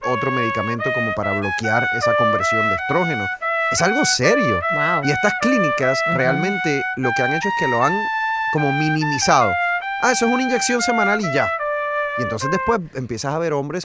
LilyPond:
\new Staff \with { instrumentName = "trumpet" } { \time 4/4 \tempo 4 = 150 cis''2 dis''4 e''8 gis''8 | fis''4 d''4 e''4 fis''4~ | fis''8 e''4 fis''4 d''4 e''8~ | e''8 fis''4 d''4 e''4 fis''8~ |
fis''4. g''4 ais''4 a''8~ | a''4. g''4 a''8 g''8 f''8~ | f''8 g''2~ g''8 f''4 | e''4 d''2 c''4 | }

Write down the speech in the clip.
otro medicamento como para bloquear esa conversión de estrógeno es algo serio. Y estas clínicas realmente lo que han hecho es que lo han como minimizado. Ah, eso es una inyección semanal y ya. Y entonces después empiezas a ver hombres